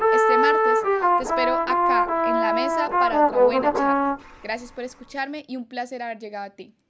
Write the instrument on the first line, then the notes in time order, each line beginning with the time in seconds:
trombone
0.00 A4
0.84 G4
1.01 F4
1.28 E4
1.68 F4
2.07 E4
2.91 F4
3.11 D4
3.32 B3
3.51 C4
3.62 D4
3.76 C#4